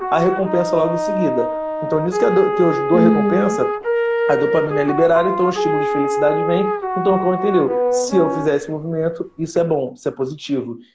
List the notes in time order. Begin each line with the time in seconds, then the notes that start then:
0.00 F#4
0.43 D#4
2.11 G#4
3.84 A#4
4.69 G#4
4.87 F#4
5.14 F4
5.55 G#4
6.81 F#4
7.66 B3
8.08 C#4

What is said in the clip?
a recompensa logo em seguida. Então, nisso que, do, que eu dou uhum. recompensa, a dopamina é liberada, então o estímulo de felicidade vem. Então o cão entendeu. Se eu fizer esse movimento, isso é bom, isso é positivo.